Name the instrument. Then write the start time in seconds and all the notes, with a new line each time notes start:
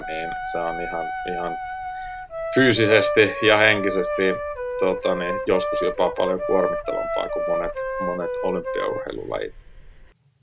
flute
0.00 F#5
2.29 E5
2.75 D5
3.17 C#5
3.66 D5
4.55 B4
5.02 C5
5.49 D5
5.95 B4
6.14 C5
6.37 D5
6.83 E5
7.28 D5
7.74 C5
8.19 B4
8.63 C5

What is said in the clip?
niin se on ihan, ihan fyysisesti ja henkisesti tota, niin, joskus jopa paljon kuormittavampaa kuin monet, monet olympiaurheilulajit.